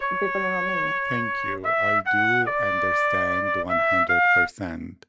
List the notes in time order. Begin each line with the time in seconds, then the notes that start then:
0.00 C#5
1.63 E5
2.05 F#5
2.45 D5
3.68 E5
4.08 F5